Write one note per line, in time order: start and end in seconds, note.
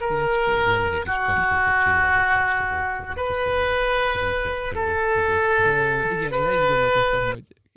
0.00 1.05 A#4
1.05 3.16 F#4
3.16 4.74 B4
4.75 6.31 A4
6.31 7.35 B4